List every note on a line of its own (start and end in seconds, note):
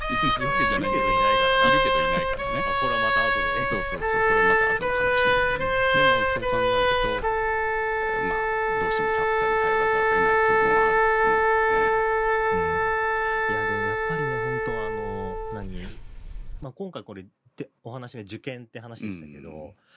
0.00 0.39 D#5
0.39 0.79 C#5
0.82 2.37 C5
2.37 3.97 C#5
4.00 4.80 A4
4.80 5.59 B4
5.59 6.39 C5
6.41 7.21 B4
7.22 15.62 A4